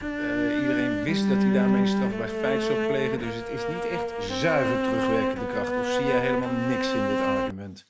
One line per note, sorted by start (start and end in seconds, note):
0.00 1.07 D4
1.07 2.11 G3
2.11 3.18 A3
3.22 4.29 A#3
4.29 5.36 C4
5.36 6.43 B3
6.43 7.50 C4